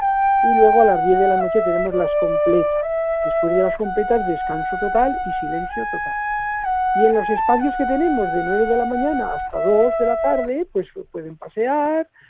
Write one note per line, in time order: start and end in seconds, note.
0.00 0.94 G5
0.94 1.40 F#5
1.40 1.87 E5
1.90 2.82 D5
2.82 3.77 E5
3.82 5.70 F#5
5.70 6.64 G#5
6.64 7.11 F#5
7.13 7.36 G#5
7.36 7.59 A5
7.59 9.50 F#5
9.52 10.47 E5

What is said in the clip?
Y luego a las 10 de la noche tenemos las completas. Después de las completas descanso total y silencio total. Y en los espacios que tenemos de 9 de la mañana hasta 2 de la tarde, pues pueden pasear,